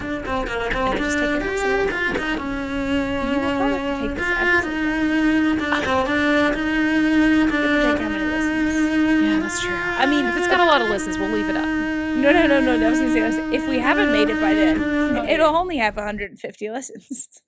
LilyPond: \new Staff \with { instrumentName = "cello" } { \time 4/4 \tempo 4 = 126 d'8 c'8 ais8 c'8 d'4 g'4 | f'8 dis'8 cis'2.~ | cis'8. f'4 dis'2 d'16~ | d'16 c'8 d'4 dis'2 d'16~ |
d'8. dis'2. f'16~ | f'2. dis'4~ | dis'1~ | dis'4 d'4 dis'4 d'4 | }